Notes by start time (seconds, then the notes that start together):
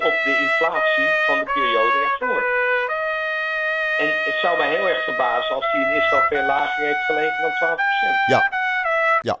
0.00 E5
0.73 D#5
1.47 C#5
2.21 B4
2.88 D#5
5.60 E5
6.33 F#5
7.77 G5
8.51 F#5
8.84 E5